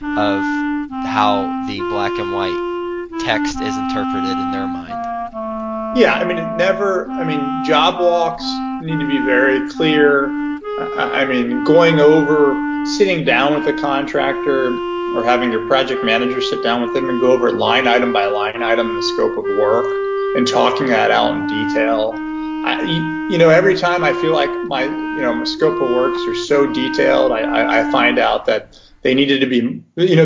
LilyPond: \new Staff \with { instrumentName = "clarinet" } { \time 4/4 \tempo 4 = 68 d'4 c'4 f'4. e'16 d'16 | c'4. ais8 a2 | c'4 ais8 c'8 d'4 c'8 d'8 | gis'4 d'2 dis'4 |
f'2 g'4 f'4 | g'4 f'4 g'2 | d'4 dis'2 f'4 | dis'4 f'4 dis'4 d'4 | }